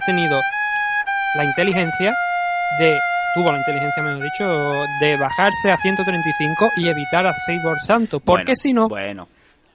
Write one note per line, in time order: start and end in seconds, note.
0.00 0.51 G5
0.51 1.04 G#5
1.06 1.55 G5
1.55 1.68 F#5
1.71 1.84 F5
1.84 2.09 F#5
2.09 4.19 F5
4.19 4.72 F#5
4.72 5.24 G#5
5.28 5.79 A#5
5.79 6.82 G#5
6.82 7.87 F#5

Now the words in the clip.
tenido la inteligencia de tuvo la inteligencia, mejor dicho, de bajarse a 135 y evitar a Cyborg Santos, porque Bueno, si no Bueno,